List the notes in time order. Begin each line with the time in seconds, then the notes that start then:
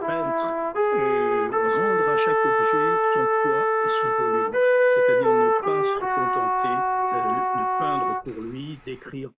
0.00 E4
0.75 G#4
1.52 A4
4.52 B4
5.23 A4
5.62 G4
6.00 F#4